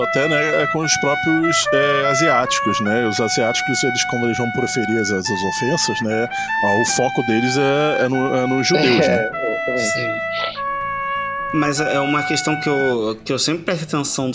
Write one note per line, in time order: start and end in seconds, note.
0.00 0.79 E5
0.82 1.42 F#5
1.42 1.62 E5
1.64 2.02 D5
2.02 2.43 E5
2.44 2.84 C#5
2.85 5.24 F#5
5.24 6.05 A5
6.09 6.30 F#5
6.30 6.48 G5
6.48 6.88 A5
6.88 8.10 G5
8.13 9.32 F#5
9.32 10.54 E5
10.55 11.75 C#5
11.75 12.97 F#5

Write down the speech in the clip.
até né, é com os próprios é, asiáticos, né? Os asiáticos, eles, quando eles vão proferir as, as ofensas, né? O foco deles é, é, no, é nos judeus, é, né? Sim. Mas é uma questão que eu, que eu sempre presto atenção